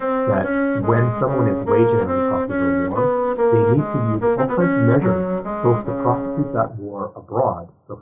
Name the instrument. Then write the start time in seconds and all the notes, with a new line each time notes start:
bassoon
0.00 C4
0.42 C#4
0.82 G#3
1.26 C#3
1.65 A#3
2.06 C4
2.48 C#4
2.94 B3
3.36 A#3
3.76 G#3
4.20 A#3
4.37 C4
4.48 B3
4.58 C#4
5.00 F#3
5.43 G#3
5.83 C#3